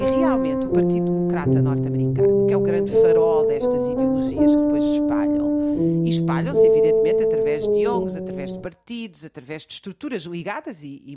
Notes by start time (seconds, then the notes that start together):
0.00 C4
0.70 F3
1.45 C3
2.16 G3
2.91 A3
3.60 B3
3.96 C4
4.36 D4
5.75 E3
6.53 A3
7.61 G#3
7.91 F#3